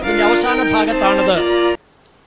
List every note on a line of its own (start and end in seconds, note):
0.00 0.44 D4
0.00 0.45 F4
0.00 0.88 A#4
0.00 0.43 F5
0.43 0.88 D#4
0.43 1.34 D#4
0.43 0.87 G5
0.88 1.32 C4
0.88 1.33 C5
0.88 1.32 A5
1.32 1.75 A#3
1.32 1.75 F4
1.32 1.75 D5
1.32 1.75 A#5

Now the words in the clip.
അതിന്റെ അവസാന ഭാഗത്താണത്.